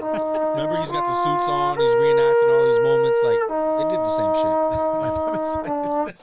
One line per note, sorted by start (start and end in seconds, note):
0.00 0.87 D#4
0.89 1.75 F4
1.75 3.48 A#4
3.48 5.65 D#4
5.65 6.08 D4